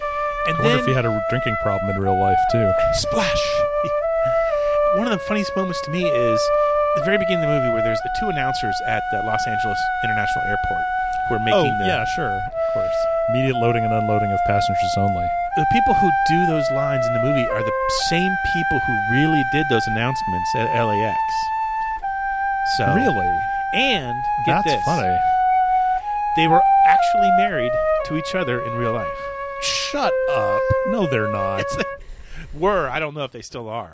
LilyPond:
\new Staff \with { instrumentName = "flute" } { \time 4/4 \tempo 4 = 60 d''4 e''4 fis''8 e''8 d''4 | e''8 d''8 cis''4 d''4 e''4 | fis''1~ | fis''8 e''4 f''2 g''8~ |
g''8 e''4 c''8 g''2 | a''2 g''2 | gis''4 fis''4 gis''8 g''8 f''8 dis''8 | cis''2 c''4 cis''4 | }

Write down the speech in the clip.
And i wonder then, if he had a drinking problem in real life too splash one of the funniest moments to me is the very beginning of the movie where there's the two announcers at the Los Angeles International Airport who are oh making the yeah sure of course immediate loading and unloading of passengers only the people who do those lines in the movie are the same people who really did those announcements at LAX. So really and get that's this, funny They were actually married to each other in real life. shut up no they're not It's the, were I don't know if they still are.